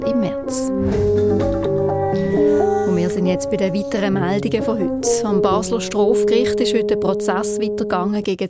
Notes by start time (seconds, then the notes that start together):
0.00 C#4
0.45 C4
0.91 G#3
1.38 C#4
2.32 G#3
3.22 C#4
4.11 C#3
4.58 C#4
4.79 C4
5.03 A#3
5.26 G#3
5.50 F#3
5.95 G#3